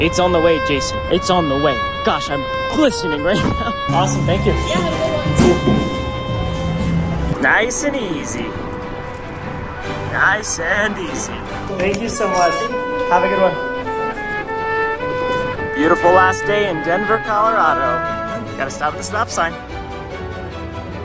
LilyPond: \new Staff \with { instrumentName = "oboe" } { \time 4/4 \tempo 4 = 104 c''2 cis''2 | c''4 ais'8 c''8 cis''4 c''4~ | c''1~ | c''8 b'2.~ b'8~ |
b'1~ | b'4 cis''4 b'2 | a'8 gis'8 a'4 b'4 a'4~ | a'4 gis'4 e'2 | }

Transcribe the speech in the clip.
It's on the way, Jason. It's on the way. Gosh, I'm glistening right now. Awesome, thank you. Yeah, Nice and easy. Nice and easy. Thank you so much. Have a good one. Beautiful last day in Denver, Colorado. Gotta stop at the stop sign.